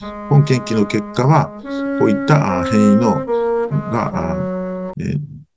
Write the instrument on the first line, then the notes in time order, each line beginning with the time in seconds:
bassoon
0.01 G#3
1.62 C#4
2.46 C4
3.26 A#3
3.69 G#3
4.11 F#3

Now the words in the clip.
本研究の結果は、こういった変異のが、えー